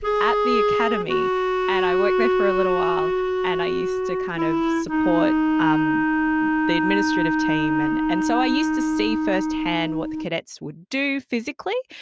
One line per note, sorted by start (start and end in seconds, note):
0.02 1.06 G#4
1.06 4.30 F#4
4.34 4.85 E4
4.85 10.26 D#4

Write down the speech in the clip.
at the academy and I worked there for a little while and I used to kind of support um, the administrative team. And and so I used to see firsthand what the cadets would do physically